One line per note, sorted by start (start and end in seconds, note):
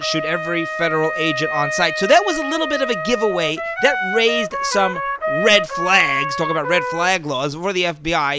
0.00 3.54 D#5
3.56 3.75 E5
3.75 4.23 F#5
4.25 4.49 D#5
4.51 4.71 C#5
4.71 4.94 B4
4.94 5.17 C#5
5.21 5.68 D#5
5.69 6.62 C#5
6.62 7.10 B4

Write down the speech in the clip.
Shoot every federal agent on sight. So that was a little bit of a giveaway. That raised some red flags. Talk about red flag laws for the FBI.